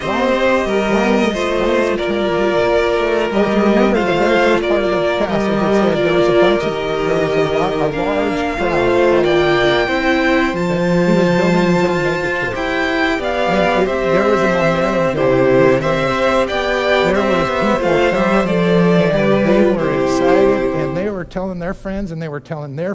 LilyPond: <<
  \new Staff \with { instrumentName = "violin" } { \time 4/4 \tempo 4 = 91 dis''2. d''4~ | d''4 dis''4 f''4 d''4 | dis''4 d''4 dis''2 | f''2 g''2 |
a''2. g''4 | f''4 e''2 c''4 | e''4 g''4 e''4 f''8 e''8 | d''2 c''2 | }
  \new Staff \with { instrumentName = "violin" } { \time 4/4 c''4 ais'4 c''4 ais'4~ | ais'2 c''4 ais'4~ | ais'1~ | ais'4 c''4 d''4 c''4~ |
c''1 | d''4 c''2 g'4 | c''4 d''4 c''2~ | c''4 b'4 g'2 | }
  \new Staff \with { instrumentName = "viola" } { \time 4/4 g'2 f'2~ | f'4 g'4 f'2 | g'4 f'4 g'2 | d'4 f'2 e'4 |
f'2. g'4~ | g'2. e'4 | g'2. f'8 g'8 | a'4 g'8 f'8 e'2 | }
  \new Staff \with { instrumentName = "cello" } { \time 4/4 c'4 g4 a4 ais4~ | ais8 a8 g4 a4 ais4 | g4 ais4 dis2 | ais4 a4 ais4 c'4 |
f2 f'4 e'4 | b4 c'2 c4 | c'4 b4 c'8 b8 a8 g8 | f4 g4 c2 | }
>>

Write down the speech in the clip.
Why? Why is, why is he trying to do this? Well, if you remember the very first part of the passage, it said there was a bunch of, there was a, lot, a large crowd following Jesus. Okay? He was building his own megachurch. I mean, it, there was a momentum going in his ministry. There was people coming and they were excited and they were telling their friends and they were telling their